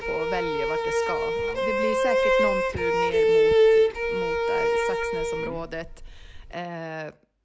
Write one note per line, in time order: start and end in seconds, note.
0.00 1.55 A#4
1.55 2.73 C5
2.76 3.11 A#4
3.11 3.90 A4
3.94 5.52 A#4